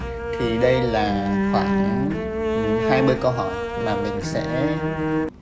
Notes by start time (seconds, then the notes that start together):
0.00 A#3
1.05 G3
2.12 A3
3.16 A#3
4.22 D#3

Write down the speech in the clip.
Thì đây là khoảng 20 câu hỏi mà mình sẽ